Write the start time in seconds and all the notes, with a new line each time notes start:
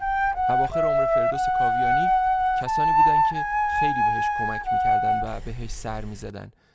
0.00 G5
0.34 F#5
0.71 E5
1.31 F#5
2.65 A5
3.31 G#5
4.62 F#5